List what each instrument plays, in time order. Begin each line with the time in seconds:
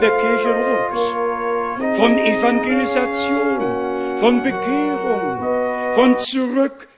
0.00 tuba A3, trombone F4, horn C5, trumpet F5
0.44 trumpet D#5
0.90 tuba A#3, horn A#4, trumpet C#5
1.76 tuba C4, trombone D#4, horn G#4, trumpet D#5
2.67 tuba C#4, trombone C#4, trumpet F5
3.56 tuba A#3, horn F#4, trumpet F#5
4.46 tuba F#3, trombone F#4, horn A#4
5.37 tuba B3, horn B4, trumpet D#5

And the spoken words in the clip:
der Kirche Roms. Von Evangelisation, von Bekehrung, von zurück